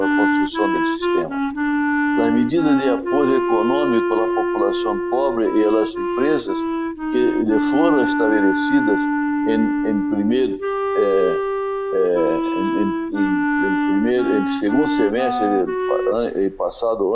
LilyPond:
\new Staff \with { instrumentName = "clarinet" } { \time 4/4 \tempo 4 = 119 d'4 e'4 f'8 cis'8 d'4~ | d'4 cis'4 f'2~ | f'2~ f'8. e'4 f'16~ | f'8. e'4 dis'4 d'4~ d'16~ |
d'1~ | d'4 g'2. | e'2 d'2 | cis'4 d'4 b4 fis'4 | }